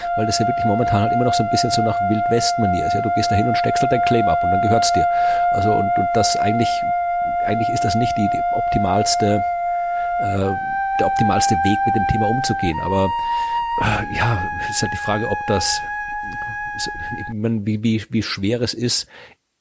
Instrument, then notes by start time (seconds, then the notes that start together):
flute
0.00 F5
10.41 G5
12.71 A#5
13.88 G#5